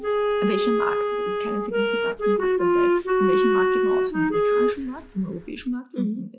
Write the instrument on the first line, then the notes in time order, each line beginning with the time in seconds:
clarinet
0.00 G#4
1.70 A#4
2.19 G#4
2.38 F#4
2.57 F4
3.04 F#4
4.10 D#4
4.30 G#4